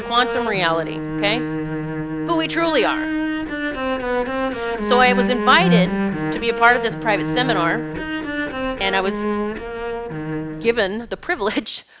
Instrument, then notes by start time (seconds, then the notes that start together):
cello
0.00 A#3
0.55 D#3
2.65 D#4
3.49 D4
3.74 C4
4.00 B3
4.26 C4
4.52 A#3
4.78 G#3
5.05 G3
5.31 G#3
5.58 F3
5.87 G3
6.12 D#3
6.37 A#3
6.90 D#3
7.97 D#4
8.24 D4
8.51 C4
8.79 A#3
9.03 G#3
9.57 A#3
10.10 D#3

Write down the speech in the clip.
quantum reality, okay? Who we truly are. So I was invited to be a part of this private seminar, and I was given the privilege